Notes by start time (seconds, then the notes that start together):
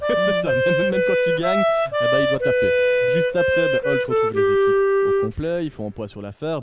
0.00 D5
0.45 C5
0.92 B4
1.41 E5
1.91 D5
2.39 B4
3.33 C5
3.82 B4
4.08 A4
4.33 G4